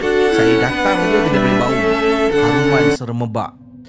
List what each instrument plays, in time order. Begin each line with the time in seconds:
0.00 cello D4, viola F#4, violin A4 F#5
0.31 cello C#4, viola E4
0.68 cello B3, viola D4, violin B4
1.00 cello A3
1.31 cello G3, violin E5
1.62 cello A3, viola C#4, violin A4
2.31 cello D3, viola D4, violin F#5
2.63 viola C#4